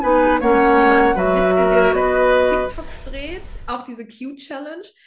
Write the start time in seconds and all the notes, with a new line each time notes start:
0.00 B3 D#4 B4 G#5
0.40 A#3 C#4 C#5 F#5
1.15 F#3 F#4 B4 E5
1.56 A#4
1.92 B3 B4 D#5